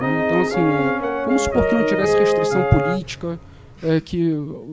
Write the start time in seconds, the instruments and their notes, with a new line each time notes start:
0.00 tuba C4, trombone D#4, horn G#4, trumpet D#5
0.50 trombone C#4, tuba C#4, trumpet F5
0.77 tuba C4
0.99 tuba A#3, horn C#5, trumpet F#5
1.24 tuba G#3, trumpet F5
1.51 tuba F#3, trombone A#4, trumpet D#5
1.77 tuba D#3
2.00 tuba G#3, trombone G#4, horn C5
2.49 tuba C#3, horn C#5, trumpet F5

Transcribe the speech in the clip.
Né? Então, assim, é, vamos supor que não tivesse restrição política, é, que